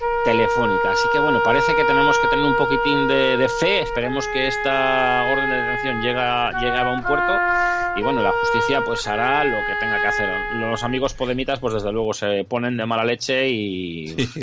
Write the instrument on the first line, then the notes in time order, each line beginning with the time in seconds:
oboe
0.00 A#4
4.02 G#4
6.51 F#4
7.03 F4
8.01 A#4
9.03 G#4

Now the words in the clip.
telefónica. Así que bueno, parece que tenemos que tener un poquitín de, fe. Esperemos que esta orden de detención llegue a un puerto y bueno, la justicia pues hará lo que tenga que hacer. Los amigos podemitas pues desde luego se ponen de mala leche y,